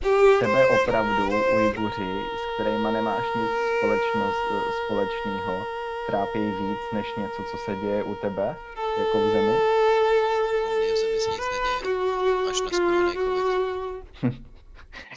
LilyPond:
\new Staff \with { instrumentName = "violin" } { \time 4/4 \tempo 4 = 137 g'4 c''4 ais'4 c''4 | ais'1~ | ais'1~ | ais'1~ |
ais'1 | a'1~ | a'2 b'4 fis'4~ | fis'4 f'4 fis'2 | }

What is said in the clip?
tebe opravdu Ujguři, s kterými nemáš nic eh, společného, trápí víc než něco, co se děje u tebe, jako v zemi? U mě v zemi se nic neděje, až na skurvený covid.